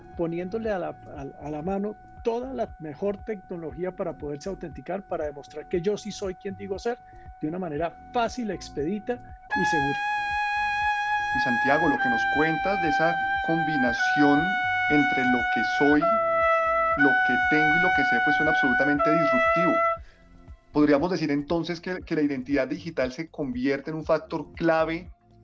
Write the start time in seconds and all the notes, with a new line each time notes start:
0.00 F#5
9.50 G#5
11.98 G5
13.98 F#5
16.00 E5
16.98 F#5
18.98 E5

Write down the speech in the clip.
poniéndole a la, a, la, mano toda la mejor tecnología para poderse autenticar, para demostrar que yo sí soy quien digo ser, de una manera fácil, expedita y segura. Santiago, lo que nos cuentas de esa combinación entre lo que soy, lo que tengo y lo que sé, pues suena absolutamente disruptivo. Podríamos decir entonces que, que la identidad digital se convierte en un factor clave